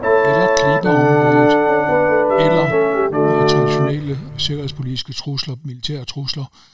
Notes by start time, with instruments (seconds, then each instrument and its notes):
0.00 tuba A3, trombone E4, horn C#5, trumpet A5
0.81 tuba D3, trombone D4, horn A4, trumpet F#5
1.25 tuba D4
1.66 tuba C#4
1.88 tuba B3, horn B4
2.08 tuba A3
2.29 tuba G3, trumpet E5
2.49 tuba E3
2.69 tuba A3, trombone C#4, horn A4
2.94 horn G4
3.10 tuba D3, trombone A3, horn F#4, trumpet D5